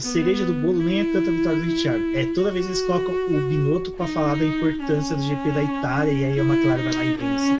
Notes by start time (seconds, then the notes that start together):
0.03 B3
0.79 E4
2.37 F#4
4.00 D#4
4.79 C#4
6.37 E4
6.76 D#4
7.20 C#4